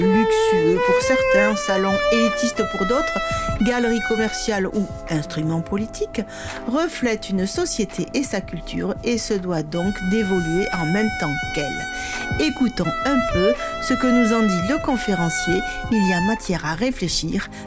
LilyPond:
\new Staff \with { instrumentName = "violin" } { \time 4/4 \tempo 4 = 117 a'4. b'8 c''4 d''4~ | d''4 e''2 fis''4~ | fis''4 e''2.~ | e''1~ |
e''2. fis''4~ | fis''1~ | fis''4 e''4 d''8 e''4.~ | e''4 fis''2 a''4 | }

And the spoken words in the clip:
luxueux pour certains, salon élitiste pour d'autres, galerie commerciale ou instrument politique, reflète une société et sa culture et se doit donc d'évoluer en même temps qu'elle. Écoutons un peu ce que nous en dit le conférencier, il y a matière à réfléchir,